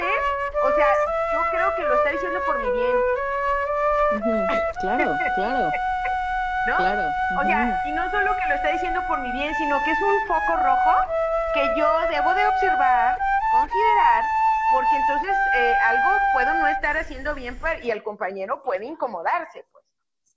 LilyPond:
\new Staff \with { instrumentName = "flute" } { \time 4/4 \tempo 4 = 114 cis''4 d''4 e''4. d''8 | cis''4 b'4 cis''4 d''4 | e''4 fis''2.~ | fis''1~ |
fis''2 a''4. gis''8 | fis''4 e''2 fis''4~ | fis''4 g''8 a''8 ais''4 a''4~ | a''4 g''2. | }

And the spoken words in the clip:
¿eh? O sea, yo creo que lo está diciendo por mi bien. Claro, claro. ¿No? Claro. O sea, y no solo que lo está diciendo por mi bien, sino que es un foco rojo que yo debo de observar, considerar, porque entonces eh, algo puedo no estar haciendo bien y el compañero puede incomodarse, pues.